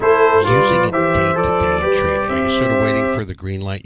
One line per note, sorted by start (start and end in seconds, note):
0.00 0.45 A3
0.00 0.43 E4
0.00 0.46 A4
0.00 0.45 C5
0.43 0.69 G3
0.43 0.89 F4
0.43 0.90 B4
0.43 0.90 D5
0.69 0.91 F3
0.90 1.36 E3
0.90 1.34 G4
0.90 1.81 C5
0.90 1.37 E5
1.34 1.82 F3
1.34 1.80 A4
1.34 2.28 D5
1.81 2.28 G3
1.81 3.19 G4
1.81 2.27 B4
2.28 3.19 C4
2.28 3.19 C5
2.28 3.19 E5